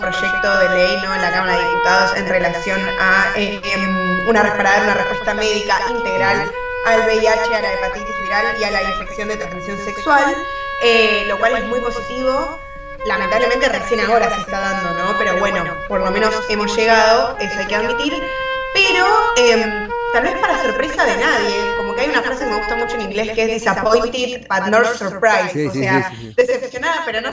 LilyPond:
\new Staff \with { instrumentName = "oboe" } { \time 4/4 \tempo 4 = 83 fis'4. gis'8 ais'4 b'4~ | b'4 cis''4 b'2 | ais'4 b'4 ais'8 b'8 cis''4 | dis''8 cis''2.~ cis''8~ |
cis''2 c''4 cis''8 dis''8 | cis''2 b'4 ais'4 | gis'8 ais'8 c''4 ais'4 gis'8 ais'8 | c''4 ais'2 gis'4 | }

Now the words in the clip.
proyecto de ley ¿no? en la Cámara de Diputados en relación a eh, una, para una respuesta médica integral al VIH, a la hepatitis viral y a la infección de transmisión sexual, lo cual es muy positivo lamentablemente recién ahora se está dando, ¿no? Pero bueno, por lo menos hemos llegado, eso hay que admitir. Pero em, tal vez para sorpresa de nadie, como que hay una frase que me gusta mucho en inglés que es disappointed but not surprised, o sea, decepcionada pero no